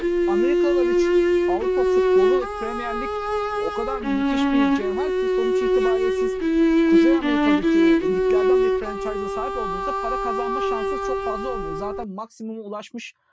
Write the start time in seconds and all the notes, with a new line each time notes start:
0.00 F4
1.61 F#4
2.41 G#4
4.03 C#4
4.79 F#4
6.40 E4
7.21 D4
7.62 E4
8.00 F#4
8.84 G4